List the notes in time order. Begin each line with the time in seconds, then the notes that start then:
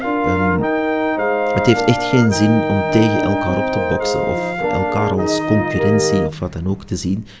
0.00 D4 F4 A#4 F5
0.59 D#4 G5
1.15 G#3 C5 F5
1.73 A#3 D4 A#4
2.28 D#3 D#4 G5
2.88 D#4
3.15 D4
3.46 C4 C5
3.74 A#3
3.99 G#3 F5
4.31 F3
4.59 A#3 D4 A#4
4.86 G#4
5.16 D#3 D#4 D#5
5.46 F4
5.74 A#3 G4